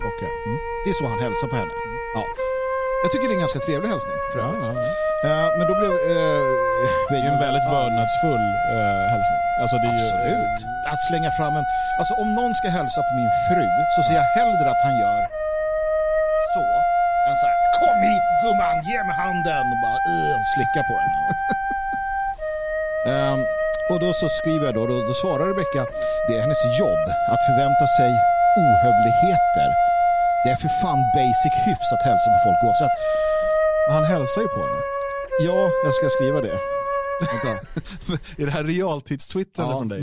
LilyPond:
\new Staff \with { instrumentName = "flute" } { \time 4/4 \tempo 4 = 51 ais'2 c''4 cis''4 | dis''4 c''4 f''2~ | f''4 fis''2 f''4~ | f''4 dis''4 f''2 |
g''2. dis''4~ | dis''4 cis''4 dis''4 f''4~ | f''2 fis''4 f''4 | dis''4 cis''4 c''4 cis''4 | }